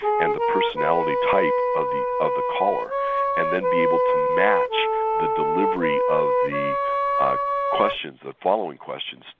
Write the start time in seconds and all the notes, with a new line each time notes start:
0.01 G#4
0.36 A#4
0.75 B4
2.88 C#5
3.60 B4
4.68 A4
5.79 B4
6.49 C#5